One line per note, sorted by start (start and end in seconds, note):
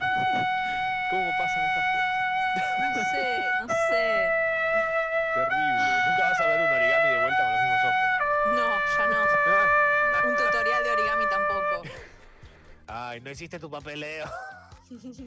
0.00 3.64 F#5
3.68 5.50 E5
5.50 6.38 F#5
6.38 7.29 E5
7.29 8.19 F#5
8.19 11.83 D5